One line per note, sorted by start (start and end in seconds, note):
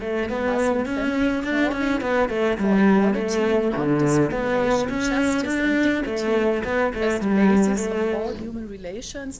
0.00 0.29 A3
0.29 0.85 B3
0.85 1.43 C#4
1.43 1.72 D4
1.72 2.00 C#4
2.00 2.28 B3
2.28 2.57 A3
2.58 3.14 G3
3.14 3.72 A3
3.76 4.30 D3
4.30 4.88 B3
4.89 5.45 C#4
5.45 6.02 D4
6.05 6.63 A3
6.64 6.93 B3
6.94 7.20 A3
7.20 7.76 G3
7.76 8.34 A3